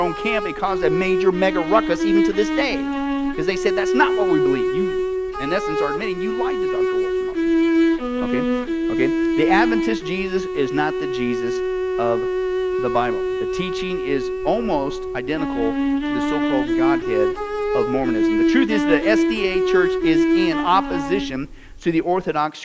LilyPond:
\new Staff \with { instrumentName = "viola" } { \time 4/4 \tempo 4 = 90 gis'4 fis'4 dis'4 e'8 dis'8 | cis'4 fis'2. | gis'4 fis'2 e'4 | b4 e'2 fis'4~ |
fis'1~ | fis'2. cis'4 | d'4 e'8 fis'8 gis'4 e'4 | d'8 e'8 fis'4 e'8. d'16 cis'4 | }